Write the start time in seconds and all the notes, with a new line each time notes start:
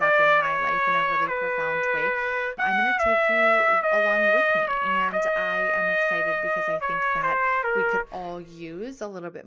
0.00 D5
0.42 C#5
1.27 B4
2.58 F#5
2.98 E5
3.82 D#5
4.67 C#5
5.12 D#5
6.80 C#5
7.23 C5
7.63 A#4